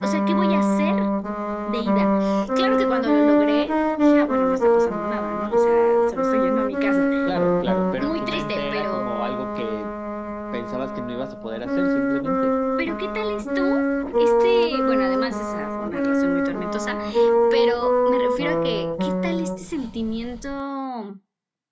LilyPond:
\new Staff \with { instrumentName = "bassoon" } { \time 4/4 \tempo 4 = 98 g2 gis4 g4 | c'4 d'4 dis'8 d'8 c'8 ais8 | gis4 ais4 c'4 cis'4 | f8 fis8 gis2.~ |
gis2. cis'4 | c'4 gis4 cis'4 ais4 | c'4 gis4 cis'4 gis4 | ais4 b4 e4 fis4 | }